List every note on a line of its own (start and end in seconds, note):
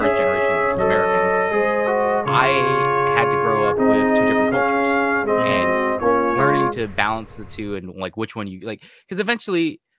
0.00 0.75 C#4
0.00 0.75 G#4
0.00 1.51 C#5
0.00 0.75 E5
0.76 1.50 F#3
0.76 1.51 A4
0.76 2.24 D#5
1.50 2.25 G#3
1.50 1.86 G#4
1.50 2.24 C5
1.86 2.23 F#4
2.24 3.75 C#3
2.24 3.76 F4
2.24 5.60 G#4
2.24 3.74 C#5
3.76 4.49 C4
3.76 4.51 D#4
3.76 4.51 D#5
4.49 5.23 C#4
4.49 5.26 C#4
4.49 5.26 F5
5.23 5.98 G#3
5.23 6.01 C4
5.23 5.99 D#5
5.60 5.98 F#4
5.99 6.36 A#3
5.99 6.37 C#4
5.99 6.75 F4
5.99 6.74 C#5
6.36 6.74 G#3
6.36 6.74 F4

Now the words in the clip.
first generation American. I had to grow up with two different cultures. Mhm. and learning to balance the two and like which one you like because eventually